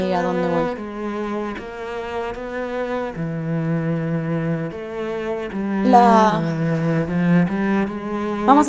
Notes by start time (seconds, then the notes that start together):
0.00 B3
0.76 G#3
1.58 A#3
2.34 B3
3.15 E3
4.70 A3
5.52 G3
6.29 E3
7.07 F3
7.49 G3
7.87 G#3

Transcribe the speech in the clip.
diga dónde voy. La, vamos